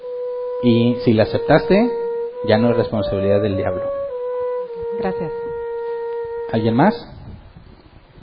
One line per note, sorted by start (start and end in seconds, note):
0.00 1.14 B4
1.14 2.32 A#4
2.32 2.90 B4
2.92 3.50 D5
3.50 4.09 C#5
4.09 4.67 B4
4.67 7.02 A#4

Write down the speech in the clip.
Y si la aceptaste, ya no es responsabilidad del diablo. Gracias. ¿Alguien más?